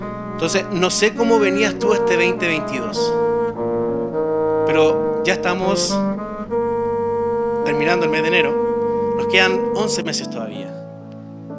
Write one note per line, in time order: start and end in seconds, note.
0.00 1.14 G#3
1.14 1.73 C#4
1.79 2.36 A#3
2.36 2.94 G#3
2.94 3.53 A#3
3.54 4.11 A#2
4.11 5.58 D#3
5.60 5.88 F3
5.88 6.16 G3
6.16 6.45 G#3
6.49 10.02 A#3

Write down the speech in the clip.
Entonces, no sé cómo venías tú este 2022, pero ya estamos terminando el mes de enero, nos quedan 11 meses todavía.